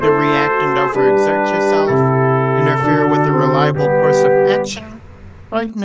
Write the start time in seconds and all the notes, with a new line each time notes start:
0.00 A3 E4 A4 C5
0.48 F#4
0.92 G3 D4 G4 B4
1.85 C3 E4 A4
2.80 D3 D4 F#4
3.29 C4
3.75 G3 B3 G4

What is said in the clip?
to react and overexert yourself, interfere with a reliable course of action, frighten